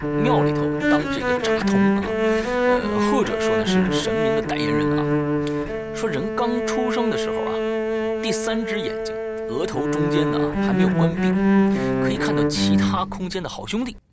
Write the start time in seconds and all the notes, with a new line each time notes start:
0.01 D3
0.80 D4
1.02 C#4
1.20 B3
1.40 A3
1.62 G3
2.05 A3
2.44 B3
2.81 G#3
3.27 A3
3.65 F#3
3.87 D3
4.02 A3
4.45 D3
5.67 A3
9.72 D3
10.54 G3
10.71 F#3
10.92 E3
11.17 F#3
11.34 G3
11.74 C3
12.17 D3
12.55 G2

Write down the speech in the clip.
庙里头当这个扎童啊，呃，或者说呢是神明的代言人啊。说人刚出生的时候啊，第三只眼睛额头中间呢还没有关闭，可以看到其他空间的好兄弟。